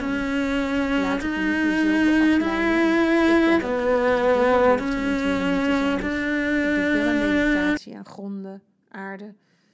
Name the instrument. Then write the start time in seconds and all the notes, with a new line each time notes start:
cello
0.00 C#4
1.21 D#4
2.41 E4
3.61 B3
4.78 C#4
6.02 D4